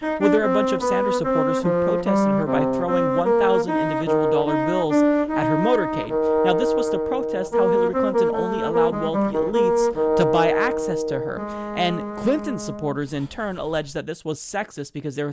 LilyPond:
\new Staff \with { instrumentName = "bassoon" } { \time 4/4 \tempo 4 = 148 dis'8 d'8 c'4 b4 c'4 | f4 g4 c4 c'4 | ais4 dis'4 dis4 dis'4 | d'4 dis'2 dis4~ |
dis2~ dis8 ais4 c'8 | ais8 a4 ais8 gis8 g8 dis8 ais8~ | ais8 dis2.~ dis8 | gis1 | }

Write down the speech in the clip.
well, there are a bunch of Sanders supporters who protested her by throwing one thousand individual dollar bills at her motorcade. Now, this was to protest how Hillary Clinton only allowed wealthy elites to buy access to her, and Clinton supporters in turn alleged that this was sexist because they were